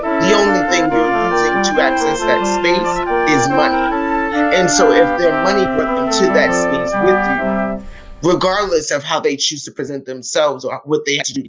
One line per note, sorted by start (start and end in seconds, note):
0.00 0.43 C#4
0.00 0.43 E4
0.00 0.88 A4
0.00 0.45 E5
0.43 0.65 D4
0.43 0.67 D4
0.43 1.29 F5
0.67 0.88 C4
0.67 0.88 E4
0.88 1.11 A#3
0.88 1.74 F4
0.88 1.74 D5
1.12 1.29 A3
1.29 1.51 A#3
1.29 2.16 G5
1.53 1.73 G3
1.73 1.95 C4
1.73 2.16 E4
1.73 2.82 C5
1.99 2.19 A#3
2.16 2.39 A3
2.16 3.46 F4
2.16 3.05 A5
2.39 2.61 G3
2.61 3.04 F3
2.83 2.94 D5
2.94 3.05 E5
3.05 3.48 A#3
3.05 3.49 D5
3.05 3.90 G5
3.48 3.88 C4
3.48 4.31 E4
3.48 3.70 C5
3.70 3.90 A#4
3.88 4.31 C#4
3.88 4.75 A4
3.88 4.32 A5
4.31 5.17 D4
4.31 4.75 D4
4.31 5.18 F5
4.75 5.20 B3
4.75 6.04 G4
5.21 6.93 C4
5.21 5.85 C4
5.21 6.47 E5
5.85 6.07 B3
6.06 6.27 A3
6.06 6.91 A4
6.27 6.45 G3
6.45 6.88 F3
6.45 7.33 D5
6.91 7.36 G3
6.91 7.37 B3
6.91 7.77 G4
7.36 7.80 C3
7.36 7.81 G3
7.36 7.79 E5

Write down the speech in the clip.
the only thing you're using to access that space is money. And so if their money brought them to that space with you, regardless of how they choose to present themselves or what they have to do to